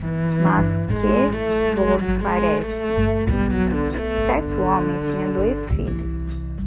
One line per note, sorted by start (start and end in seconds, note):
0.01 0.89 E3
0.90 1.33 G#3
1.33 1.77 A3
1.77 1.99 G#3
1.99 2.19 F#3
2.19 2.62 G#3
2.62 3.27 A3
3.29 3.50 G3
3.50 3.71 F#3
3.71 3.93 D3
3.97 4.37 A3
4.37 5.68 D3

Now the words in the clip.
mas que vos parece? Certo homem tinha dois filhos